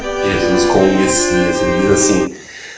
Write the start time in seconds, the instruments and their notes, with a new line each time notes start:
0.00 cello B3, viola G4, violin D5 G5
0.39 viola F4
0.77 cello C4, viola D#4, violin C5
1.14 cello D4, viola F4
1.54 cello D#4, viola G4